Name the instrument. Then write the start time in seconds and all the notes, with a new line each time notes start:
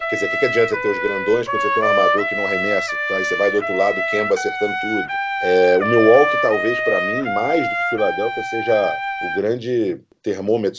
trumpet
0.00 E5
0.72 B4
1.46 C#5
1.81 D5
2.17 E5
2.88 D5
3.60 E5
4.35 F#5
5.08 G5
5.80 D5
6.49 D#5
7.25 F5
7.97 G5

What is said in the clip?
Quer dizer, o que, que adianta você ter os grandões quando você tem um armador que não arremessa? Então, aí você vai do outro lado, o Kemba acertando tudo. É, o Milwaukee, talvez, para mim, mais do que o Philadelphia, seja o grande termômetro,